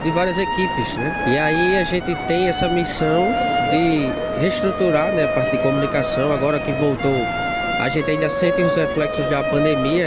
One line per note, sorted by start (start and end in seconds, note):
0.00 0.97 A#5
0.97 1.97 G#5
2.00 2.99 F#5
2.99 3.98 F5
3.98 6.97 D#5
6.97 7.97 F5
7.99 8.98 C#5
8.98 9.98 D#5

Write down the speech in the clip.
de várias equipes, né? E aí a gente tem essa missão de reestruturar né, a parte de comunicação, agora que voltou, a gente ainda sente os reflexos da pandemia